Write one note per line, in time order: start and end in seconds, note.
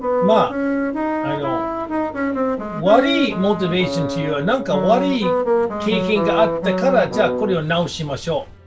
0.00 0.47 B3
0.49 0.93 C#4
0.93 1.40 D#4
1.41 1.89 E4
1.89 2.12 D#4
2.13 2.34 C#4
2.34 2.57 C4
2.58 2.82 G#3
2.84 3.29 C#4
3.29 3.76 G#3
3.78 4.70 C#3
4.70 5.17 F#3
5.20 5.44 B3
5.44 5.68 A#3
5.68 5.89 G#3
5.89 6.13 F#3
6.13 6.61 E3
6.61 7.09 F#3
7.09 7.56 B2